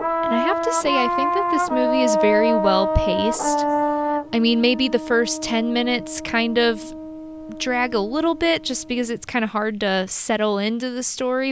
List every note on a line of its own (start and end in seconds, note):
0.00 0.85 E4
0.85 1.68 F4
1.68 3.37 D#4
3.42 4.24 D4
4.24 9.29 D#4